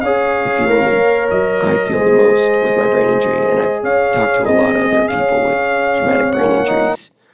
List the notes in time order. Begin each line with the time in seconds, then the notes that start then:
0.00 C#4 G#4 C#5 F5
0.66 A#3 A#4
1.30 F#3 D#5
1.91 G#3 G#4 C5
3.82 C#4 C#5 F5
4.44 C4 D#5
5.07 C#4 C#5 F5
6.05 C4
6.32 A#3 C#4 F#5
6.66 D#4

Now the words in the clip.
the feeling that I feel the most with my brain injury. And I've talked to a lot of other people with traumatic brain injuries,